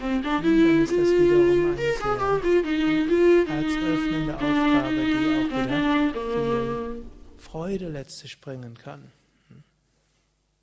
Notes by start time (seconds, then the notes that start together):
0.00 C4
0.24 D4
0.42 E4
0.89 F4
1.77 A#4
2.00 G#4
2.19 G4
2.43 F4
2.64 D#4
3.08 F4
3.46 D#4
4.40 D4
4.83 D#4
5.49 C4
5.68 D4
6.14 A#3